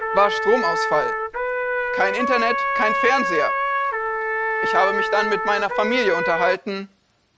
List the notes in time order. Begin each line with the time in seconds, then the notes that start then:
0.00 A4
1.34 B4
2.18 C#5
3.92 A4
5.70 B4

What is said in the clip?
war Stromausfall. Kein Internet, kein Fernseher. Ich habe mich dann mit meiner Familie unterhalten.